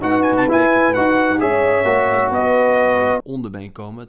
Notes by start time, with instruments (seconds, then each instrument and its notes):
0.00 tuba D#4, trombone F#4, horn B4, trumpet F#5
0.22 trumpet G#5
0.37 trumpet A5
0.48 tuba E4, trombone E4, trumpet G#5
0.93 tuba D#4, trombone F#4, trumpet F#5
1.39 tuba C#4, trombone G#4, horn C#5, trumpet E5
1.84 tuba A#3, trombone F#4
2.31 tuba B3, horn B4, trumpet D#5